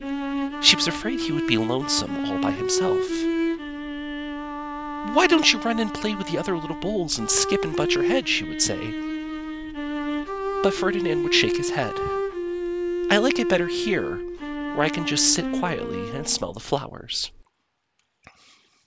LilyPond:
\new Staff \with { instrumentName = "viola" } { \time 4/4 \tempo 4 = 117 cis'4 d'4 e'4. d'8 | cis'4 fis'4 e'4 d'4~ | d'1~ | d'2 g'4 f'4 |
dis'2. d'4 | g'4 f'2 g'4 | f'1 | d'2 c'8 ais4. | }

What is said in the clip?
She was afraid he would be lonesome all by himself. Why don't you run and play with the other little bulls and skip and butt your head? she would say. But Ferdinand would shake his head. I like it better here, where I can just sit quietly and smell the flowers.